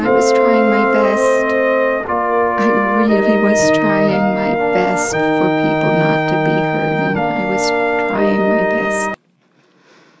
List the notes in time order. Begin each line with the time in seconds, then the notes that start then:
0.00 A3 C4 C5 F5
1.03 D#5
2.07 A#3 F4 A#4 D5
3.07 G3 D#4 D#5
3.59 D#3
4.08 A#3 F5
4.58 D4
5.11 D#3 D#4 G5
7.12 A#3 D4 F5
8.12 G3 D#4 D#5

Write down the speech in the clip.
I was trying my best. I really was trying my best for people not to be hurting. I was trying my best.